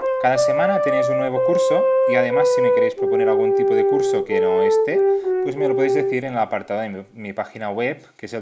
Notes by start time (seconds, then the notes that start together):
0.00 C5
0.34 D5
1.33 C5
2.29 B4
2.97 G4
4.27 A4
4.91 G4
5.23 F#4
5.56 G4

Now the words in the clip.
Cada semana tenéis un nuevo curso y además si me queréis proponer algún tipo de curso que no esté, pues me lo podéis decir en la apartado de mi, página web, que es el